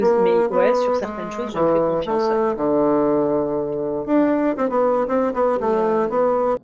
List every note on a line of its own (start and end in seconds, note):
0.00 0.50 A#3
0.50 1.01 B3
1.01 1.52 G#3
1.53 2.04 E3
2.05 2.56 A3
2.56 4.05 D3
4.05 4.56 D4
4.56 4.69 C4
4.69 5.07 B3
5.08 5.33 C4
5.33 5.59 B3
5.60 6.09 A3
6.09 6.57 B3